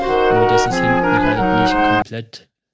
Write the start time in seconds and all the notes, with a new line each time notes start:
0.00 F#4 C5 F#5
0.07 D#3
0.34 A#4
0.68 F3 C4 G#4 G#5
1.02 D4 A#4
1.22 B4
1.35 F#3 D#4 A#4 F#5
1.69 G#3 C5